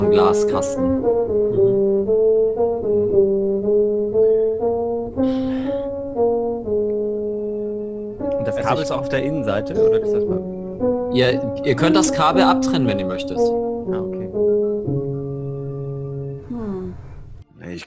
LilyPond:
\new Staff \with { instrumentName = "tuba" } { \time 4/4 \tempo 4 = 117 gis4 cis'8 c'8 ais8 gis8 g4 | a4 ais8 gis8 g4 gis4 | a4 ais4 c'4 cis'4 | ais4 gis2. |
cis'2. a8 gis8 | fis4 b4 cis'4 dis'8 cis'8 | c'4 cis'4 ais4 fis4 | gis4 cis2. | }